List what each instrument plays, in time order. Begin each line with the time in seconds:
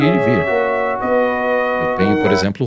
0.00 tuba C#4, trombone G#4, horn C#5, trumpet E5
0.46 tuba A#3, trombone F#4
1.00 tuba B3, horn B4, trumpet D#5
1.97 tuba D#4, horn A#4, trumpet F#5
2.21 tuba C#4, trombone E4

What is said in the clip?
ir e vir. Eu tenho, por exemplo,